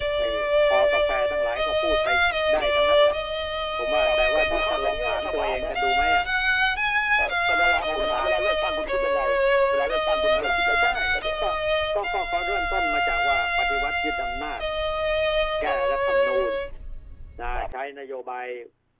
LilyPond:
\new Staff \with { instrumentName = "violin" } { \time 4/4 \tempo 4 = 115 d''2. dis''4 | f''8 dis''8 d''4 dis''2~ | dis''2. f''4 | fis''4 gis''4 f''4 dis''4~ |
dis''4 cis''2 dis''4 | f''4 fis''8 dis''4. f''4~ | f''1 | dis''2 cis''2 | }